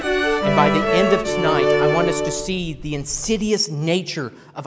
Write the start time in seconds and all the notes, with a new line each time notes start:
0.00 D4 F#4 D5 F#5
0.23 A4
0.41 G3 B4 E5
0.82 A3 A4 C#5
1.05 G4
1.21 D3 F#4 A4 D5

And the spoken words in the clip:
And by the end of tonight, I want us to see the insidious nature of